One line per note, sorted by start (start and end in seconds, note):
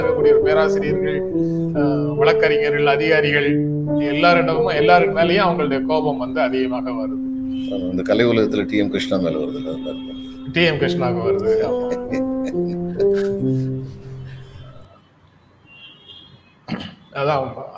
0.00 0.21 B3
0.22 0.41 A3
0.41 0.85 G3
0.88 1.30 F#3
1.30 1.73 E3
1.74 2.15 D3
2.15 3.44 A3
3.44 3.87 D3
3.87 4.30 D4
4.30 4.51 C4
4.54 4.76 A#3
4.76 4.96 A3
4.96 5.18 G3
5.21 5.61 F3
5.61 10.79 C4
10.79 11.22 F3
11.22 11.43 G3
11.43 11.64 A3
11.65 12.08 B3
12.09 12.52 C4
12.52 12.95 F3
12.97 13.39 G3
13.39 13.82 C3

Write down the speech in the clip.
இருக்கக்கூடிய பேராசிரியர்கள் வழக்கறிஞர்கள் அதிகாரிகள் எல்லாரிடமும் எல்லாரின் மேலேயும் அவங்களுடைய கோபம் வந்து அதிகமாக வருது. இந்த கலை உலகத்துல டி எம் கிருஷ்ணா மேல வருது டி எம் கிருஷ்ணாவுக்கு வருது ஆமா. அதான்